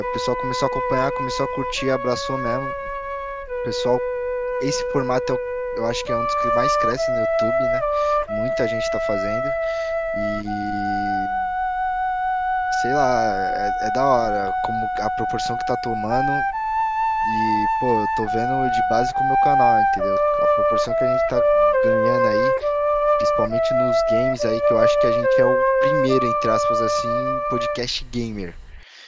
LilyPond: \new Staff \with { instrumentName = "flute" } { \time 4/4 \tempo 4 = 69 b'2 cis''2 | b'2. d''4 | e''4 d''8 e''2~ e''8 | fis''1~ |
fis''2~ fis''8 g''8 a''4~ | a''4 fis''4 g''4 d''4 | e''8 d''8 c''4 d''4 e''4 | d''4 c''4 d''2 | }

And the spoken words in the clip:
O pessoal começou a acompanhar, começou a curtir, abraçou mesmo. O pessoal, esse formato eu acho que é um dos que mais cresce no YouTube, né? Muita gente tá fazendo. E sei lá, é, é da hora como a proporção que tá tomando. E, pô, eu tô vendo de base com o meu canal, entendeu? A proporção que a gente tá ganhando aí, principalmente nos games aí, que eu acho que a gente é o primeiro, entre aspas, assim, podcast gamer.